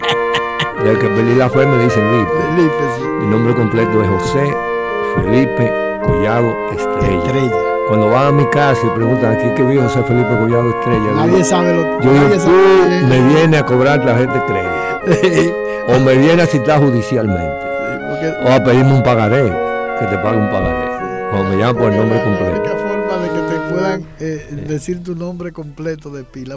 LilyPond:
<<
  \new Staff \with { instrumentName = "trumpet" } { \time 4/4 \tempo 4 = 80 d''4 dis''4 f''8 dis''8 d''4 | c''2 d''4 dis''4 | c''4 f''2 cis''4 | dis''4 f''4 cis''4 dis''4 |
f''8 fis''8 gis''4 fis''4 f''4 | dis''2. f''4 | fis''4 f''4 fis''8 f''8 dis''4 | cis''4 dis''4 b'4 ais'4 | }
  \new Staff \with { instrumentName = "horn" } { \time 4/4 ais'2 c''4 ais'4~ | ais'4 a'4 ais'2 | gis'2 c''4 ais'4 | gis'2 ais'4 gis'4~ |
gis'2 ais'4 gis'8 ais'8 | c''2. cis''4 | dis''4 cis''2~ cis''8 b'8 | ais'2~ ais'8 gis'4 g'8 | }
  \new Staff \with { instrumentName = "trombone" } { \time 4/4 f'4 g'4 f'2 | g'4 f'2 dis'4~ | dis'4 c'4 f'2 | dis'4 cis'8 dis'8 f'4 dis'4 |
cis'4. c'8 cis'8 dis'8 f'8 fis'8 | gis'1~ | gis'2 fis'2~ | fis'4 dis'2. | }
  \new Staff \with { instrumentName = "tuba" } { \time 4/4 ais4 g4 a4 ais4 | dis4 f4 ais8 gis8 g4 | gis2 a4 ais4 | c'4 cis'4 ais4 c'4 |
cis'4 f4 ais8 c'8 cis'4 | gis2. cis'4~ | cis'8 c'8 cis'4 ais4 b4 | fis4 g4 gis4 dis4 | }
>>